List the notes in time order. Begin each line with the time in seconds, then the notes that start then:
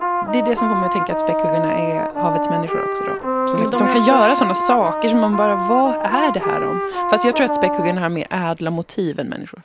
0.00 F4
0.27 D#4
0.56 F4
1.09 D#4
2.13 D4
2.67 G4
3.22 C4
3.73 F4
4.80 D#4
5.32 F4
5.84 D#4
6.10 F4
6.41 G4
6.92 F4
7.32 D#4
7.44 D4